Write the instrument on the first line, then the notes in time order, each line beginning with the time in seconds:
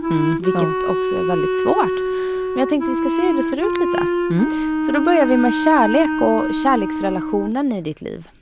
clarinet
0.00 E4
0.41 F#4
2.77 E4
3.58 F4
4.34 D#4